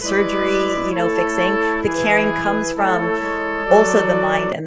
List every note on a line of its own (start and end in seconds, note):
0.00 0.94 G#3
0.00 3.66 E4
0.00 0.91 B4
0.00 0.91 D5
0.91 1.85 A3
0.91 1.83 A4
0.91 1.82 C#5
1.83 2.75 E3
1.83 2.74 G#4
1.83 2.76 B4
2.75 3.21 A3
2.75 4.52 A4
2.75 3.65 C#5
3.21 3.66 G#3
3.65 4.52 F#3
3.65 4.52 F#4
3.65 4.52 D5